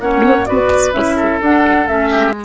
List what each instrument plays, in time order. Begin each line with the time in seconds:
0.00 bassoon A#3, clarinet C#4, oboe C#5, flute F#5
0.45 bassoon B3, clarinet F#4, oboe B4, flute D5
0.93 bassoon C#4, clarinet E4, flute E5
1.15 oboe A4
1.40 bassoon D4, clarinet D4, flute F#5
1.87 bassoon A3, clarinet C#4, flute E5
2.10 oboe G4